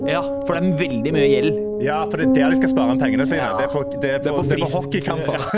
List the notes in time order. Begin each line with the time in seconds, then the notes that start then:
0.00 C#4
1.12 G#3
2.20 C4
3.29 C#4
4.41 C#3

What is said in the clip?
Ja, for det er veldig mye gjeld. Ja, for det er der de skal spare inn pengene sine. Ja. Det er på, det er på, Det er på det er på hockeykamper.